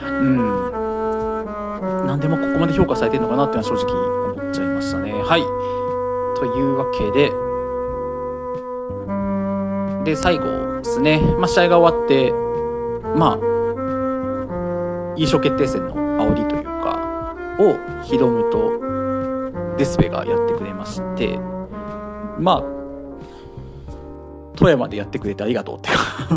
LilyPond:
\new Staff \with { instrumentName = "bassoon" } { \time 4/4 \tempo 4 = 83 cis'8 b8 a4 gis8 fis8 cis'4 | a4 b4 cis'4 b4~ | b1~ | b8 g4. c'4 ais4~ |
ais2 a8 ais8 c'4 | f4 c'4 d'4 e'4 | f'4 ais4 c'4 f4 | ais8 gis8 fis4 gis4 cis4 | }